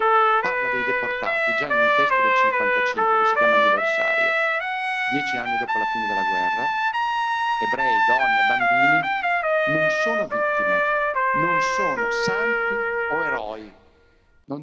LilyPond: \new Staff \with { instrumentName = "trumpet" } { \time 4/4 \tempo 4 = 143 a'4 b'2 e''4 | d''4 c''4 b'4 a'4 | d''4 e''2 fis''4~ | fis''4 g''8 a''2~ a''8~ |
a''8 ais''2 a''4 g''8~ | g''8 f''4 g''8 f''8 dis''4.~ | dis''8 d''2 c''4.~ | c''8 ais'2.~ ais'8 | }